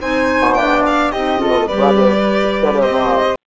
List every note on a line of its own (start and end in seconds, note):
0.00 0.56 C4
0.00 0.57 D#4
0.00 0.56 C5
0.00 0.53 G#5
0.53 1.13 B3
0.53 1.14 D4
0.53 1.12 D5
0.53 0.82 G5
0.86 1.11 F5
1.11 1.69 C4
1.11 1.37 D#4
1.11 1.40 G4
1.11 1.68 D#5
1.37 1.66 F4
1.37 1.66 A4
1.66 2.82 G3
1.66 3.36 G4
1.66 2.80 B4
1.66 2.81 D5
2.81 3.36 C4
2.81 3.36 C5
2.81 3.36 D#5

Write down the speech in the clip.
uh, you know, the brother instead of uh